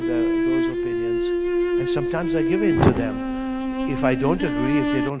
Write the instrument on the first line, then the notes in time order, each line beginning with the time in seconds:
viola
0.00 E4
0.72 F4
2.21 E4
2.92 C4
4.38 D4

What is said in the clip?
the, those opinions, and sometimes I give in to them. If I don't agree, if they don't